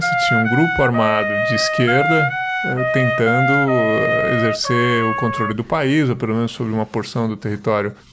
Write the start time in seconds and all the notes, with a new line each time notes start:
0.00 F5
0.44 F#5
0.93 D#5
1.86 F5
2.29 F#5
2.76 D#5
3.25 F5
3.67 D#5
4.64 C#5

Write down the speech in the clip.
Você tinha um grupo armado de esquerda, tentando eh, exercer o controle do país, ou pelo menos sobre uma porção do território.